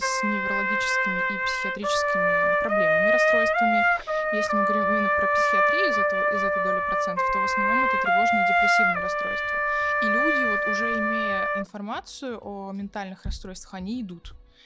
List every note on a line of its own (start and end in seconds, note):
0.01 1.80 C5
1.82 2.68 D5
2.68 3.54 D#5
3.54 3.99 F5
4.07 4.48 D#5
4.48 7.16 D5
7.16 8.05 C5
8.05 8.94 F5
8.95 11.63 D5